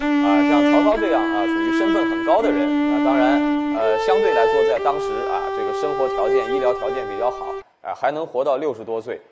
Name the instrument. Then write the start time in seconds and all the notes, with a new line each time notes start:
violin
0.00 D4
0.96 E4
2.39 D4
3.81 A4
4.77 G4